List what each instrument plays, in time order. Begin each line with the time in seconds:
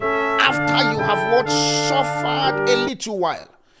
0.00 tuba A3, trombone C#4, horn A4, trumpet E5
0.47 tuba D3, trombone D4, trumpet F5
0.97 tuba C#3, trombone E4, trumpet G5
1.44 tuba D3, trombone D4, trumpet F5
2.41 tuba G3, horn G4, trumpet A#4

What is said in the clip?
after you have what suffered a little while,